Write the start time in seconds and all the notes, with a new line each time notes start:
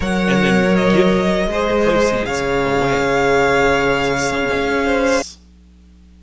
0.00 F#3 A#4 C#5 F#5
0.75 D#5
1.46 G#3 G#4 C5
2.25 C#3 C#5 F5
4.49 C#4
4.85 C5